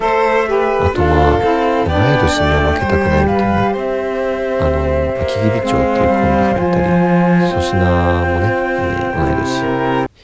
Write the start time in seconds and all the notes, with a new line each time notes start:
0.00 A3 A4 C5 E5
0.46 G4 B4
0.93 D4 F4 A4 F5
1.41 C4 E4
1.86 B3 D4 D5 G5
2.34 A3
2.79 G3 G4 C5
3.27 B4 F5
3.72 C4 C5 E5
5.16 A#3
5.60 G#3 C4 F5
6.08 G3
6.54 F3 F4 G#5
7.49 C4 G5
9.13 C3 E4
9.59 A#4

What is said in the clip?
あとまあ同い年には負けたくないみたいなね。あの秋桐町っていうコンビがいたり粗品もね、えー、同い年